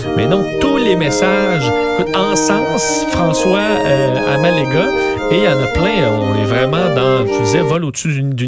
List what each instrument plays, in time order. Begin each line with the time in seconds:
0.00 tuba D#3, saxophone A#3, horn G4, violin D#5
0.49 tuba G3, saxophone D#4, horn A#4
1.03 tuba G#3, horn C5, violin F5
1.54 tuba A#3, saxophone D4, horn A#4
2.03 tuba D#3, saxophone D#4, violin G5
2.60 tuba D#4
2.86 tuba D4
3.08 tuba C4, horn C5
3.36 tuba A#3, violin G#5
3.58 tuba G#3, horn C#5, violin A#5
3.91 tuba G3
4.14 tuba G#3, horn C5, violin G#5
4.39 tuba A#3
4.64 tuba C4, horn G4, violin G5
4.92 tuba A#3
5.16 tuba G#3, horn C5, violin F5
5.69 tuba A#3, saxophone D4, horn A#4
5.93 horn G#4
6.18 tuba C4, horn G4, violin D#5
6.48 saxophone C4
6.73 tuba G3, saxophone A#3, violin D5
6.98 saxophone C4, violin C5
7.25 saxophone D4, violin A#4